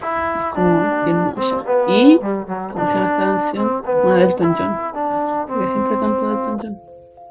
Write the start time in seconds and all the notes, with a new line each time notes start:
0.02 E4
0.54 D4
1.36 C4
1.66 B3
2.20 G3
2.46 F#3
2.77 D4
3.55 C4
3.85 B3
4.42 E4
4.94 D4
5.47 C4